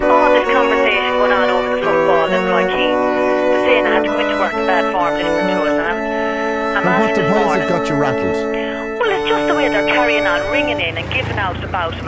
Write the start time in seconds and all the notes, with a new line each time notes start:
0.00 B3 D4 F#4 B4
0.44 A#3 C#4 C#5
0.90 B3 D5
1.34 B2
1.80 E3 G4 C#5
2.25 F#3 A#3 F#4
2.69 B2 D4 B4
3.63 B3
3.82 A3
4.05 G#3 B4 E5
4.51 A3 C#4 A4
4.94 D3 D4
5.00 F#5
5.20 E3
5.40 F#3
5.64 D3
5.86 A3 C#4 E5
9.02 D3 D4 F#5
9.92 D4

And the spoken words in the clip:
All this conversation going on over the football and Roy Keane. The saying I had to go into work in bad form listening to it, and I was. I'm and what the, this why has it got you rattled? Well, it's just the way they're carrying on, ringing in and giving out about him.